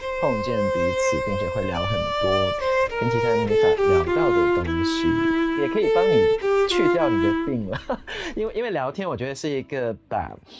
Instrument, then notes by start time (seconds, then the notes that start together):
violin
0.00 C5
1.74 D5
2.59 C5
2.89 A#4
3.48 A4
3.77 G4
4.06 F4
4.66 E4
5.81 A4
6.41 G4
6.70 F4
6.98 E4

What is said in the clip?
碰见彼此，并且会聊很多跟其他人没法聊到的东西，也可以帮你。去掉你的病了，因为因为聊天，我觉得是一个把